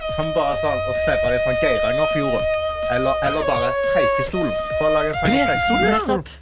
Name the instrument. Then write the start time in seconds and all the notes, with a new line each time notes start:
violin
0.00 D#5
3.41 C#5
4.32 D#5
5.12 F5